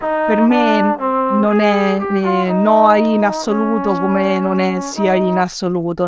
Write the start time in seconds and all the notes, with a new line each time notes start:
0.01 D#4
0.50 D4
0.98 C4
1.48 G#4
1.99 G4
2.24 F4
2.47 D#4
3.46 C#4
4.95 D#4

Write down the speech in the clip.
per me non è eh, no AI in assoluto come non è sia in assoluto,